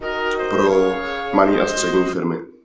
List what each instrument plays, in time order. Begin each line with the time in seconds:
0.00 bassoon D#3, viola F#4, oboe A#4, flute D#5
0.38 oboe C5
0.68 bassoon C#3, viola G#4, oboe C#5, flute F5
1.42 bassoon G#3, oboe C5, flute D#5
1.77 viola F#4